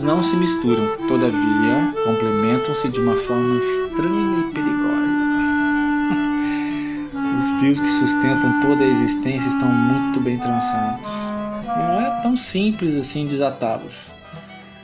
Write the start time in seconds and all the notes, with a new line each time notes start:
0.00 E4
0.65 A4
0.98 E4
1.28 D4
1.93 A4
2.92 G4
3.23 F#4
3.89 E4
4.51 D4
7.10 C#4
7.72 D4
9.32 C#4
10.35 B3
10.99 G#3
11.63 A#3